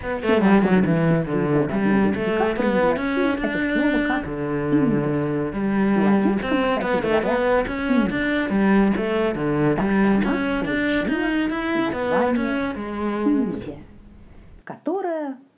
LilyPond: \new Staff \with { instrumentName = "cello" } { \time 4/4 \tempo 4 = 141 b8 a8 g8 fis8 e4 d4 | g4 a4 b4 cis'4 | d'2 d2~ | d4 g2 c'4 |
b8 a8 b4 cis'4 d'4 | g4 a4 d4 g4 | cis'4 d'4 dis'4 e'4 | b4 cis'4 gis2 | }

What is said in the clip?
в силу особенностей своего родного языка произносили это слово как «индос». На латинском, кстати говоря, «индус». Так страна получила название Индия, которое